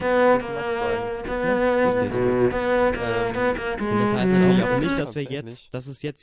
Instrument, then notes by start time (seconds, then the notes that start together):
cello
0.00 B3
0.40 A#3
1.27 B3
2.10 B2
2.51 B3
2.95 A#3
3.34 B3
3.57 A#3
3.79 G#3
4.18 F#3
4.61 B3
4.83 C#4